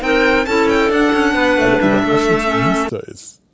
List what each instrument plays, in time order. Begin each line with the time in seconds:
0.00 cello C4, clarinet D#4 A#4, violin G5
0.45 cello C#4, clarinet E4 A4, violin A5
0.68 violin G5
0.90 cello D4, clarinet D4, violin F#5
1.13 cello C#4
1.33 cello B3, clarinet B4
1.56 cello A3
1.81 cello G3, violin E5
2.02 cello A3, clarinet A4
2.44 clarinet C#4